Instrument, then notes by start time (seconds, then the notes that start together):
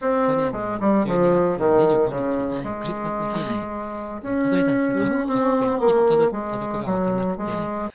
bassoon
0.01 C4
0.52 G#3
0.79 G3
1.06 F3
1.58 D#3
2.09 C#3
2.63 G#3
4.22 C#4
5.27 C4
5.79 A#3
6.31 G#3
6.85 F#3
7.37 G#3